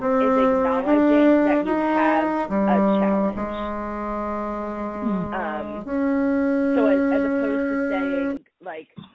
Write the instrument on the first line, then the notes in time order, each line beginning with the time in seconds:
bassoon
0.00 C4
0.85 D4
1.65 D#4
2.48 G3
3.35 G#3
5.84 C#4